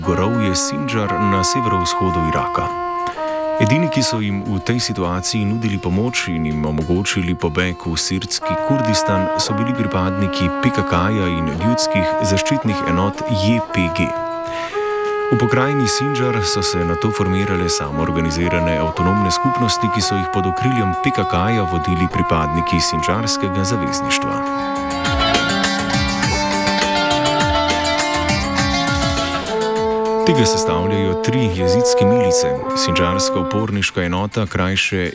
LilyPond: \new Staff \with { instrumentName = "trombone" } { \time 4/4 \tempo 4 = 57 cis'4 f'2 dis'4 | f'1 | dis'4 cis'2 dis'4 | cis'8 dis'8 e'4 gis'2~ |
gis'4 cis'8 dis'8 f'4 fis'4~ | fis'4 f'4 cis'2~ | cis'4 d'2 cis'4 | a2 b4 c'4 | }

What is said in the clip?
gorovje Sinjar na severovzhodu Iraka. Edini, ki so jim v tej situaciji nudili pomoč in jim omogočili pobeg v sirski Kurdistan, so bili pripadniki PKK-ja in ljudskih zaščitnih enot JPG. V pokrajini Sinjar so se na to formirale samoorganizirane avtonomne skupnosti, ki so jih pod okriljem PKK-ja vodili pripadniki Sinjarskega zavezništva. Tega sestavljajo tri jezidske milice: Sinjarska uporniška enota, krajše